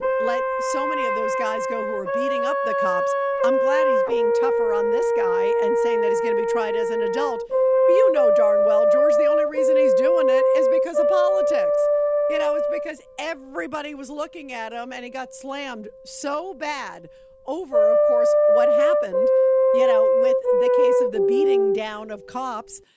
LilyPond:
\new Staff \with { instrumentName = "horn" } { \time 4/4 \tempo 4 = 88 c''2. cis''4~ | cis''4 c''4 ais'2~ | ais'2. c''4 | d''2 c''2 |
d''2. c''4~ | c''1~ | c''2 d''2 | c''2 b'4 g'4 | }